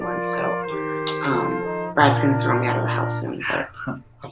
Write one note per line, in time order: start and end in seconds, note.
0.00 0.66 F3
0.00 0.68 F4
0.00 1.27 A#4
0.00 0.62 D5
0.62 1.30 D#3
0.62 1.93 C5
0.69 1.30 G4
1.27 1.95 F3
1.27 1.62 F4
1.27 1.92 A4
1.64 1.96 D#4
1.95 3.29 A#2
1.95 3.26 D4
1.95 3.26 F4
1.95 3.26 A#4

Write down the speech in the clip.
ones. So, um, Brad's gonna throw me out of the house soon. But,